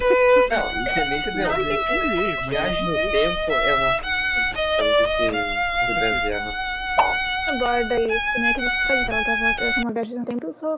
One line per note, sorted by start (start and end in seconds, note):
0.00 0.50 B4
0.50 1.48 F#5
1.48 2.49 E5
2.52 3.49 D#5
3.49 4.00 E5
4.03 4.53 F#5
4.55 4.80 D#5
4.80 5.05 D5
5.05 5.30 D#5
5.32 6.31 F5
6.31 8.07 F#5
8.08 8.58 G#5
8.58 9.08 F#5
9.10 9.58 G#5
9.58 9.83 F#5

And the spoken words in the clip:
não entender, entendeu? Não entendi. Viagem no tempo é um assunto complicado de se, é, se basear, mano aborda isso, né? Que a gente sabe se ela tava essa é uma viagem no tempo, se ela